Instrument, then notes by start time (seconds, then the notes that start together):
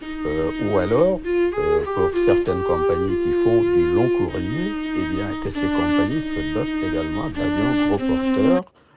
viola
0.01 D#4
1.24 F4
1.52 G#4
1.85 G4
2.13 F4
2.47 G4
3.08 F4
4.28 D#4
5.54 D4
6.09 D#4
7.35 D4
7.98 C4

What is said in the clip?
Euh, ou alors, euh, pour certaines compagnies qui font du long courrier, eh bien, que ces compagnies se dotent également d'avions gros porteurs,